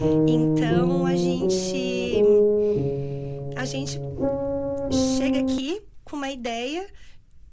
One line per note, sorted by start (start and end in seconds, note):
0.00 0.68 D#3
0.69 1.39 F3
1.40 2.10 F#3
2.13 2.76 G#3
2.76 4.15 C#3
4.20 4.90 C#4
4.91 5.58 C4